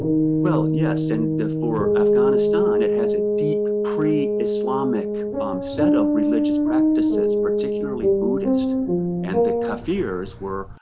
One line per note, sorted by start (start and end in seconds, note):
0.00 1.78 D#3
1.78 5.32 G#3
5.32 5.77 C#4
5.77 6.65 D4
6.65 7.10 D#4
7.10 7.99 G#3
8.01 8.44 G3
8.44 8.87 C4
8.87 9.31 F3
9.33 9.77 A#3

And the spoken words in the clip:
Well, yes, and the, for Afghanistan, it has a deep pre-Islamic um, set of religious practices, particularly Buddhist. And the Kafirs were